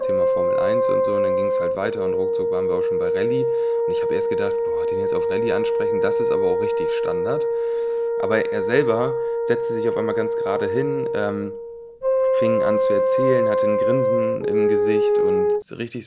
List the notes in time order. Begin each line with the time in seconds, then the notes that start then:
0.00 C5
1.81 A#4
12.01 C5
14.40 G#4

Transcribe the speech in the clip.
Thema Formel 1 und so. Und dann ging es halt weiter und ruckzuck waren wir auch schon bei Rallye. Und ich habe erst gedacht, boah, den jetzt auf Rallye ansprechen, das ist aber auch richtig Standard. Aber er selber setzte sich auf einmal ganz gerade hin, ähm, fing an zu erzählen, hatte ein Grinsen im Gesicht und richtig